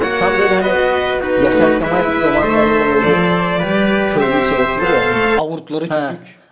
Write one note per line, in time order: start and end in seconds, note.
0.00 0.61 A#3
0.00 1.20 F#4
0.00 0.60 C#5
0.00 0.60 F#5
0.60 1.51 B3
0.60 1.20 B4
0.60 1.20 D#5
1.20 1.80 D#4
1.20 1.80 F#4
1.20 1.82 B4
1.53 1.81 A3
1.81 2.42 G#3
1.81 2.42 E4
1.81 2.41 B4
1.81 3.02 E5
2.41 3.02 A3
2.41 3.61 A4
2.41 3.59 C5
3.02 3.62 F3
3.02 4.18 D5
3.59 4.21 G3
3.59 4.78 G4
3.59 4.19 B4
4.18 4.80 C4
4.18 5.39 C5
4.18 4.78 E5
4.78 5.10 B3
4.78 5.38 A4
4.78 5.39 F5
5.11 5.39 A3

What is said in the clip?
Tam böyle hani Yaşar Kemal romanlarında böyle köylü şey yapılır ya. Hmm, Avurtları Ha, çökük.